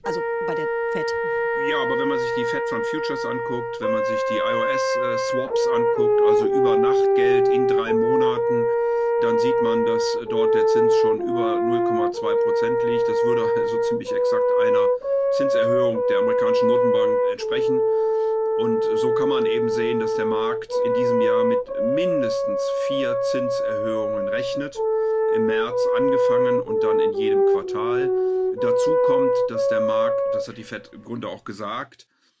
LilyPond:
\new Staff \with { instrumentName = "horn" } { \time 4/4 \tempo 4 = 63 ais'1 | c''4.~ c''16 ais'8 gis'8 g'4~ g'16~ | g'16 a'8 ais'2 a'4 f'16~ | f'8. ais'2 b'4 cis''16~ |
cis''8. b'4. a'4.~ a'16~ | a'4.~ a'16 b'4 cis''4~ cis''16~ | cis''2 a'4 b'4 | a'8 g'8 fis'4 b'4 cis''4 | }